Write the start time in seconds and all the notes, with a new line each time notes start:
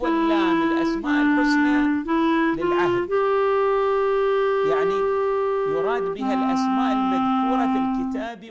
0.01 E4
1.03 D4
2.05 E4
2.58 F4
3.08 G4
6.17 C4